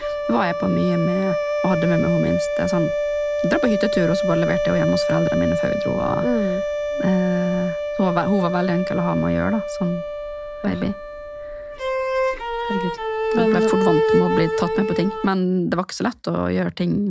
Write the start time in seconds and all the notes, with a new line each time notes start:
0.00 D5
11.78 C5
12.38 A#4
12.96 A4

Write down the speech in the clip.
var jeg på mye med og hadde med meg hun minste. Sånn, dra på hyttetur, og så bare leverte jeg henne hjemme hos foreldrene mine før vi dro. Og, Mm. eh, så hun var, hun var veldig enkel å ha med å gjøre, da, som baby. Herregud. Jeg ble fort vant med å bli tatt med på ting. Men det var ikke så lett å gjøre ting